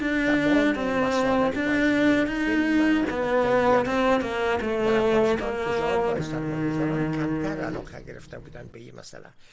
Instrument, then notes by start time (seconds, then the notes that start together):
cello
0.00 D4
0.74 C4
1.55 D4
2.27 D#4
3.09 B3
3.85 C4
4.21 A#3
4.61 A3
5.39 A#3
6.18 D#3